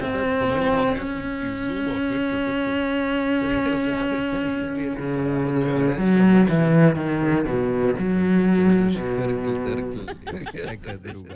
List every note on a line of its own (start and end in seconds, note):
0.00 0.96 C4
0.96 4.96 C#4
4.97 5.97 C#3
5.97 6.47 F#3
6.49 6.95 E3
6.95 7.45 D#3
7.45 7.95 B2
7.98 8.95 F#3
8.95 9.95 B2